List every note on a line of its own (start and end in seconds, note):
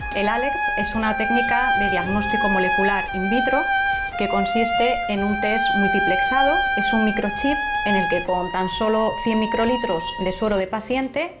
0.00 1.03 G#5
1.03 2.05 G5
2.05 3.08 G#5
3.08 4.11 G5
4.12 5.15 F5
5.15 7.22 G5
7.22 8.26 G#5
8.27 10.60 A#5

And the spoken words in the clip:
El ALEX es una técnica de diagnóstico molecular in vitro que consiste en un test multiplexado. Es un microchip en el que con tan solo 100 microlitros de suero de paciente